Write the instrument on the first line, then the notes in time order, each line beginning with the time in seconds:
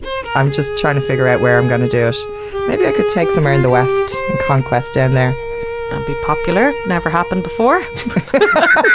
violin
0.03 C5
0.23 A#4
0.47 G#4
2.51 G4
2.75 G#4
3.20 G4
3.44 F4
3.69 G4
4.11 C5
4.59 A#4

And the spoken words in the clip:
I'm just trying to figure out where I'm going to do it. Maybe I could take somewhere in the west and conquest down there. That'd be popular. Never happened before.